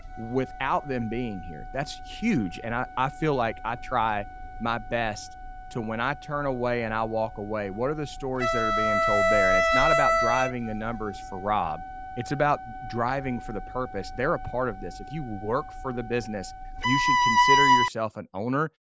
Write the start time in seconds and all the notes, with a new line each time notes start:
0.00 F#5
8.40 E5
10.51 F#5
16.83 B5